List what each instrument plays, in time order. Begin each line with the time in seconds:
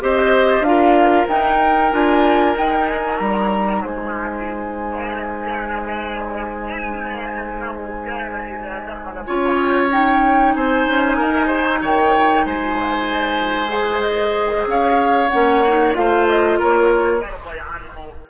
0.00 bassoon C4, clarinet G4, oboe C5, flute D#5
0.60 bassoon D4, clarinet F4, flute F5
0.68 oboe A#4
1.28 bassoon D#4, clarinet D#4, flute G5
1.91 bassoon D4, clarinet F4, flute G#5
2.55 clarinet D#4, bassoon D#4, flute G5
2.86 flute G#5
3.18 bassoon G3, flute A#5
3.81 bassoon G#3, oboe C5, flute G#5
9.26 bassoon C#4, clarinet F4, oboe C#5
9.91 clarinet D#4, flute G5
10.54 bassoon C4, oboe C5, flute G#5
10.86 bassoon C#4
11.17 bassoon D#4, oboe A#4
11.46 oboe C5
11.81 bassoon D#3, oboe C#5, flute G5
12.45 bassoon G#3, oboe C5, flute G#5
13.68 clarinet G#4
14.01 flute D#5
14.66 bassoon C#4, oboe C#5, flute F5
15.29 bassoon A#3, clarinet C#4, flute F#5
15.68 clarinet D#4
15.93 bassoon A3, clarinet F4, oboe C5, flute F5
16.29 flute D#5
16.59 bassoon A#3, oboe A#4, flute C#5